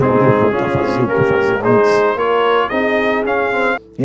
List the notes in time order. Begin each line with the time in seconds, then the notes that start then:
0.00 G#3 C4 D#4 G#4
0.51 C#4 F4
0.83 C4
1.07 A#3 G4 A#4
1.60 G#3 D#4 G#4 C5
2.15 A#3 F4 A#4 C#5
2.67 C4 D#4 G#4 D#5
3.24 C#4 F5
3.51 C4